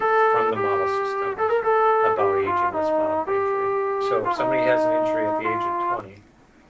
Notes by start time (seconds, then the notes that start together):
0.00 A4
0.55 G4
1.37 A4
1.49 A#4
1.63 A4
2.17 G4
2.45 F4
2.72 D#4
3.27 G4
4.24 F4
4.37 D#4
5.44 F4